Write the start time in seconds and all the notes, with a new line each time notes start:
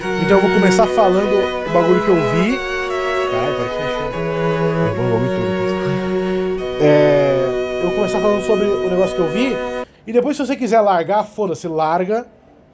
0.00 F#3 F#4 A#4 F#5
0.80 B3 B4 D#5
1.65 G#3 G#4 E5
2.46 A#3 F#4 C#5 F#5
2.89 E5
3.27 B3 D#5
3.67 G#4 B4
3.93 A4
4.11 E3 G#4 C#5
4.91 F#3 F#4 A#4
6.58 B2 B4 D#5
9.04 B3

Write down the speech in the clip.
Então eu vou começar falando o bagulho que eu vi. Caralho, parece mexer, mano. Derrubando o bagulho todo aqui. É, eu vou começar falando sobre o negócio que eu vi. E depois, se você quiser largar, foda-se, larga.